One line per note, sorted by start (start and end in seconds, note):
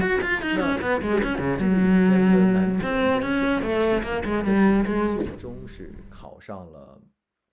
0.00 0.20 F#4
0.21 0.41 F4
0.41 0.59 D#4
0.59 0.79 C#4
0.81 1.01 B3
1.01 1.21 G#3
1.23 1.38 C#4
1.38 1.58 C#3
1.59 2.80 F#3
2.82 3.22 C4
3.22 3.62 C#4
3.62 4.02 A3
4.02 4.23 A#3
4.25 4.44 G#3
4.44 4.84 G3
4.85 5.25 G#3